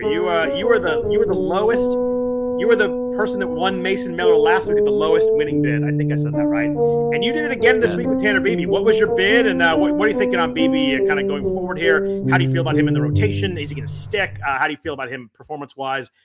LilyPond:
\new Staff \with { instrumentName = "tuba" } { \time 4/4 \tempo 4 = 142 gis4 cis'8 b8 ais8 gis8 fis4 | b1~ | b2 a4 gis4 | a4 d2 d'4 |
ais2 a8 f8 c'4 | f8 g8 a8 ais8 c'4 d'4 | b4 c'4 g4 fis4 | g4 c4 d4 g,4 | }